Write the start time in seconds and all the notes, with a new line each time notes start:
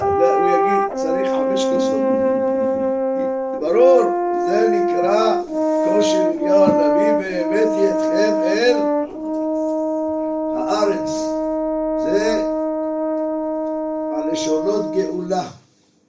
0.00 G4
0.90 C4
3.65 F4
5.46 D#4
6.33 D4
7.29 D#4
8.63 D4
9.12 D#4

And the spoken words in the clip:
זה, הוא יגיד, צריך חמש כוסות. ברור, זה נקרא של אליהו הנביא, והבאתי אתכם אל הארץ. זה הלשונות גאולה.